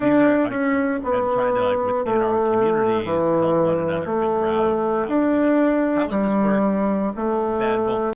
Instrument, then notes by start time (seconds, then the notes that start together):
bassoon
0.00 D4
0.49 C#4
1.04 B3
2.04 A3
3.04 E3
4.05 A3
5.07 D4
6.10 G3
7.16 A3